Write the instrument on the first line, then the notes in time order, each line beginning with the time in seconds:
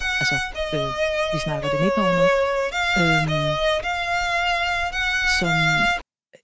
violin
0.00 F#5
0.54 D#5
1.62 C#5
2.71 F5
3.28 D#5
3.82 F5
4.92 F#5
5.44 F5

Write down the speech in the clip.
altså øh, vi snakker det 1900, øhm, som